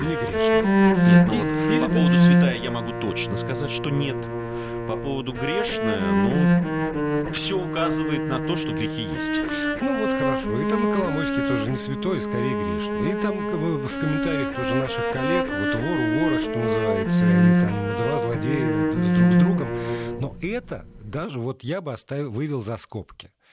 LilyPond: \new Staff \with { instrumentName = "cello" } { \time 4/4 \tempo 4 = 95 ais8 a8 g8 f8 dis4 f4 | ais,1~ | ais,8 ais8 a8 g8 f8 dis8 d8 dis8~ | dis2~ dis8 dis'8 d'8 c'8~ |
c'8 gis4 cis'4 gis4.~ | gis2 cis'4 c'8 ais8 | c'8 d'8 dis'4 a4 f4 | ais4 dis4 f4 ais,4 | }